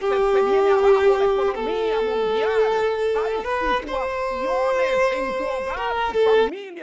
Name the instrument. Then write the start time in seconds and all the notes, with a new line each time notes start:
violin
0.00 G4
1.54 A4
3.44 B4
3.87 C5
5.76 A#4
6.14 A4